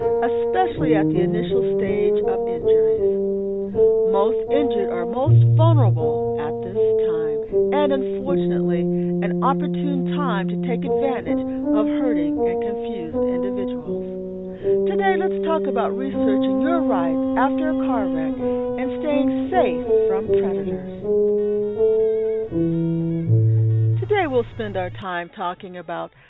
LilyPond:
\new Staff \with { instrumentName = "tuba" } { \time 4/4 \tempo 4 = 80 ais4 dis8 f8 g8 gis8 ais8 a8 | g4 a4 ais4 ais,4 | ais4 a4 g4 f4~ | f2~ f8 ais8 c'8 d'8~ |
d'8 ais4 b4 fis4 g8~ | g4. c'2~ c'8~ | c'8 b4 c'8 b8 a8 g8 fis8 | gis4 a4 e4 a,4 | }